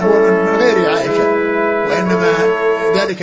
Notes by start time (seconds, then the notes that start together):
0.00 A3 C#4 E4 A4
1.02 G#3 E4 B4
2.05 A3 A4 C#5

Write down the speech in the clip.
هو من, من غير عائشة وإنما ذلك